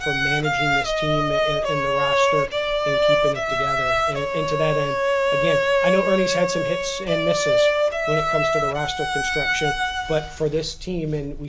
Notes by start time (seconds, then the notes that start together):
0.00 F#5
0.44 F5
0.84 D#5
1.64 C#5
2.51 D5
3.35 E5
4.14 C#5
7.06 D5
7.91 E5
8.74 F#5